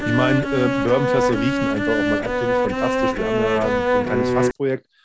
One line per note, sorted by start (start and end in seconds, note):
0.00 0.43 D4
0.43 0.88 C#4
0.88 1.33 B3
1.33 1.77 C#4
1.77 2.22 D4
2.25 2.70 B3
2.70 3.15 C4
3.17 3.62 A3
3.62 4.05 B3
4.05 4.50 B2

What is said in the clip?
Ich meine, äh, Bourbonfässer riechen einfach auch mal absolut fantastisch. Wir haben ja ah. so ein kleines Fassprojekt